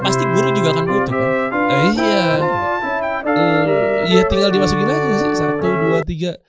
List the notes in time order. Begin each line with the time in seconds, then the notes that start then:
0.00 C3 E4 G4 C5
0.86 C4 F4 D5
1.09 G4 C5 E5
1.51 D4 F4 B4 F5
1.95 E4 C5 G5
2.38 F4 A5
2.58 D5
2.81 C#4 E4 E5
3.01 G5
3.23 D4 A4 D5 F5
3.64 G3 A#4 E5
4.10 A3 A4 C#5
4.30 G4 D5
4.51 D3 F#4 A4
5.17 D4
5.58 A3 C#4 E5
5.82 G4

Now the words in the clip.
pasti guru juga akan butuh kan? Eh, iya. Bener gak? Eh, ya tinggal dimasukin aja gak sih? Satu, dua, tiga.